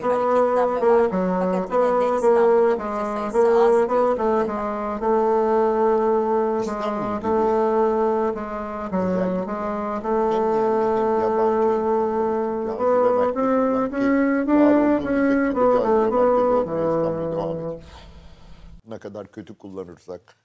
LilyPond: \new Staff \with { instrumentName = "bassoon" } { \time 4/4 \tempo 4 = 108 b4. ais8 fis4 b4 | ais4 gis4 ais4 b8 a8 | gis4 a2. | gis4 a2 gis4 |
fis4 gis4 a2~ | a2. b4 | c'4 cis'4 d'4 cis'4 | b8 a8 b4 e2 | }